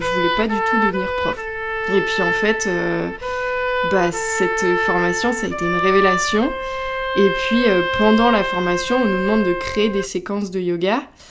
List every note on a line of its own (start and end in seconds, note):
0.00 0.44 B4
0.48 0.92 A4
0.92 1.36 B4
1.36 3.19 A4
3.21 4.12 B4
4.12 5.49 A4
5.50 6.40 D5
6.40 10.07 C5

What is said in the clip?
je voulais pas du tout devenir prof. Et puis en fait euh, bah cette formation ça a été une révélation Et puis pendant la formation, on nous demande de créer des séquences de yoga.